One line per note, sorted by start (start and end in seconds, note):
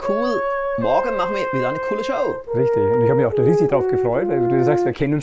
0.01 0.81 C#5
0.81 2.45 C5
2.47 3.29 A#4
3.29 3.69 G#4
3.69 4.10 F#4
4.14 4.94 F4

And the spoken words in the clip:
cool, morgen machen wir wieder eine coole Show. Richtig. Und ich habe mich auch da riesig drauf gefreut, weil du sagst, wir kennen uns